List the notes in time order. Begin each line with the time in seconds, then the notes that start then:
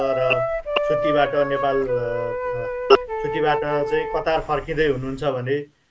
0.00 E5
0.65 D5
1.23 C#5
1.86 B4
3.07 A4